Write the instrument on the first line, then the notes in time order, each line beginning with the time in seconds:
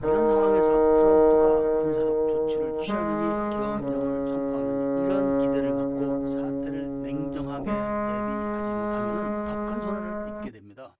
bassoon
0.02 D#3
2.87 G#3
3.80 C#3
7.65 G#3